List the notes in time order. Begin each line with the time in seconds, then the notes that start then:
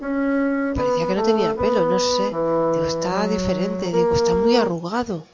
0.00 C#4
0.75 B3
1.15 A3
1.56 B3
2.30 E3
3.10 F#3
3.91 A#3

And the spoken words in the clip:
parecía que no tenía pelo, no sé. Digo, está diferente, digo, está muy arrugado.